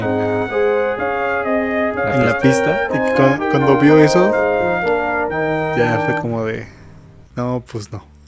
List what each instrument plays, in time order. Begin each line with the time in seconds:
0.00 tuba C4, trombone D#4, horn G#4, trumpet F#5
0.48 tuba G#3, trombone G#4, horn C5
0.97 tuba C#4, horn C#5, trumpet F5
1.43 tuba C4, trumpet D#5, horn D#5
1.94 tuba C#4, horn C#5, trumpet F5
2.41 tuba C4, trombone A#4, trumpet G5
2.66 tuba A#3
2.87 tuba C4, trombone D#4, horn C5, trumpet G#5
3.12 tuba D4, trombone F4
3.37 tuba D#4, trombone G4, horn A#4, trumpet G5
3.60 tuba D4, trombone F4
3.86 tuba C4, trombone D#4, horn C5
4.09 tuba A#3
4.32 tuba G#3, trumpet F5
4.59 tuba F3
4.81 tuba A#3, trombone D4, horn A#4
5.28 tuba D#3, trombone D#4, trumpet G5
5.79 trombone D4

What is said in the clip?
en la, La en la pista. pista. Y que cu- cuando vio eso, ya fue como de, no, pues no,